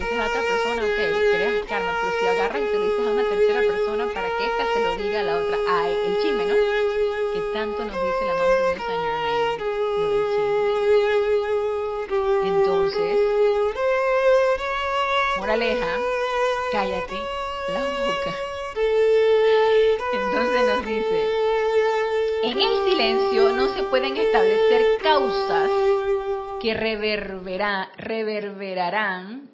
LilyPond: \new Staff \with { instrumentName = "violin" } { \time 4/4 \tempo 4 = 72 ais'4 gis'4 ais'4 gis'4~ | gis'4 ais'4 gis'2~ | gis'4. c''4 ais'4 gis'8~ | gis'2~ gis'8 g'4 gis'8~ |
gis'8 c''4 cis''4 b'4.~ | b'8 cis''2 a'4. | b'4 a'2 g'4~ | g'4 a'4 g'2 | }